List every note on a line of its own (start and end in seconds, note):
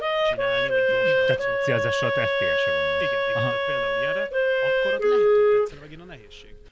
0.00 0.34 D#5
0.37 0.69 C#5
0.69 1.38 C5
1.38 4.31 C#5
4.31 4.99 C5
4.99 5.68 G#4